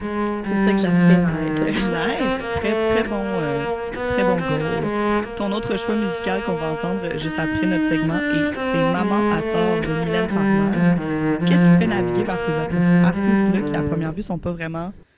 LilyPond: \new Staff \with { instrumentName = "cello" } { \time 4/4 \tempo 4 = 137 gis4 g4 f4 dis4 | ais4 c'8 ais8 a4 ais4~ | ais4 b4 c'8 ais8 gis4 | ais1~ |
ais8 dis'2 d'4 c'8~ | c'8 gis4 a4 ais8 a8 g8~ | g8 f8 dis4 f4 ais,4 | ais4 f4 g4 d4 | }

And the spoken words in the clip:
c'est ça que j'aspire à être. là. Nice! Très, très bon, euh, très bon goal. Ton autre choix musical qu'on va entendre juste après notre segment, et c'est Maman à tort de Mylène Farmer. Qu'est-ce qui te fait naviguer vers ces arti- artistes-là qui, à première vue, sont pas vraiment